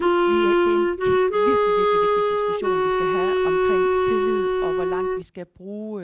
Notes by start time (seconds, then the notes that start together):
0.00 F4
0.97 F#4
1.30 G#4
2.60 F#4